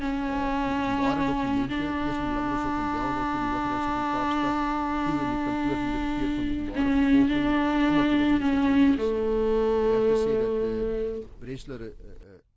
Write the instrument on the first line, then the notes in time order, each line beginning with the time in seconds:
viola
0.00 C#4
1.68 D4
6.75 C#4
7.28 D4
8.40 C#4
8.97 A3